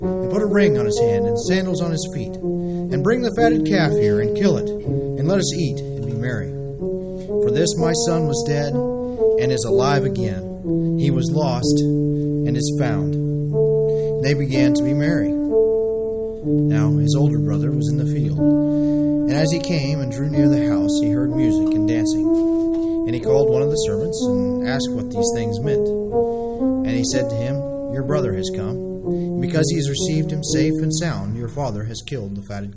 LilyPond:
\new Staff \with { instrumentName = "tuba" } { \time 4/4 \tempo 4 = 62 fis8 gis8 ais8 fis4 f8 fis8 dis8 | gis4 cis2 fis8 gis8 | ais4 b8 a8 g8 fis8 e4 | d2 a4 d'4 |
a4 d2 d'4 | cis'4 d'4 dis'4 e'4 | a4 b4 ais8 gis8 ais8 c'8 | cis'4 fis4 f8 cis8 fis8 dis8 | }